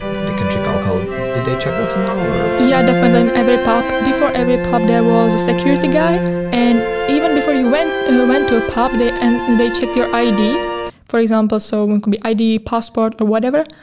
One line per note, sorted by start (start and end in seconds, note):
0.00 1.06 G3
0.00 2.20 G4
0.00 1.09 B4
0.00 1.08 D5
1.06 1.61 C4
1.06 2.17 E5
1.12 9.82 C5
1.64 2.17 A#3
2.17 2.70 A3
2.17 3.80 F4
2.17 3.25 F5
2.70 3.24 F3
3.25 4.34 C4
3.25 4.35 G5
3.80 4.34 E4
4.35 6.54 F3
4.35 6.53 F4
4.35 6.55 A5
6.55 7.62 F4
6.55 7.63 A4
6.55 7.64 F5
7.62 8.71 E4
7.62 8.72 G4
7.62 8.71 G5
8.71 10.90 F4
8.71 9.82 F4
8.71 9.80 A5
9.81 10.90 A#3
9.81 10.90 D5
9.81 10.90 A#5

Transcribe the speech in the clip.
they can drink alcohol. Did they check that somehow or? Yeah, definitely in every pub. Before every pub, there was a security guy, and even before you went uh, went to a pub, they and they checked your ID. For example, so it could be ID, passport, or whatever.